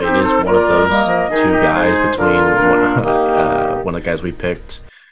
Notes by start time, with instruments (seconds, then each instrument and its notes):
0.00 bassoon C4, clarinet D#4, oboe G4, flute C5
0.22 oboe A4
0.44 bassoon A#3, clarinet F4, oboe A#4, flute D5
0.67 bassoon G#3
0.87 bassoon G3, clarinet A#3, flute D#5
1.05 bassoon F3
1.29 bassoon D#3, clarinet D#4, oboe G#4
1.51 oboe G4
1.71 bassoon G#3, oboe G#4, flute C5
2.16 bassoon D3, clarinet F4, oboe F4, flute A#4
2.57 bassoon A#2, clarinet D4
3.00 bassoon D#3, clarinet A#3, oboe D#4, flute G4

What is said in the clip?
It is one of those two guys between one uh one of the guys we picked